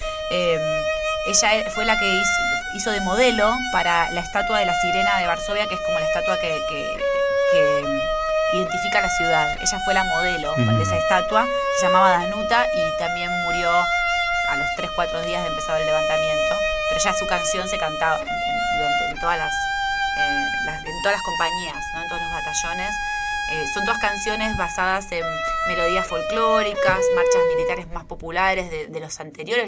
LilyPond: \new Staff \with { instrumentName = "violin" } { \time 4/4 \tempo 4 = 69 dis''2 f''4 fis''4~ | fis''4 f''4 dis''2 | cis''4 dis''4 f''4 fis''4 | dis''4 cis''4 dis''4 f''4~ |
f''4 dis''2.~ | dis''4 f''4 g''2 | ais''4 gis''2.~ | gis''4 e''4 dis''8. cis''16 b'4 | }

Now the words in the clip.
eh, ella fue la que hizo, de modelo para la estatua de la sirena de Varsovia, que es como la estatua que, que, identifica la ciudad. Ella fue la modelo de esa estatua, se llamaba Danuta y también murió a los 3, 4 días de empezado el levantamiento, pero ya su canción se cantaba en, todas las, eh, en todas las compañías, ¿no? en todos los batallones. Eh, son todas canciones basadas en melodías folclóricas, marchas militares más populares de, los anteriores